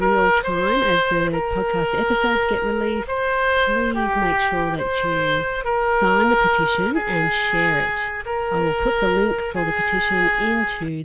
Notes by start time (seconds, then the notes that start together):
0.00 A#4
0.43 C5
1.32 A#4
3.07 C5
3.94 G4
4.78 C5
5.64 A#4
6.94 G#4
8.25 A#4
9.54 G#4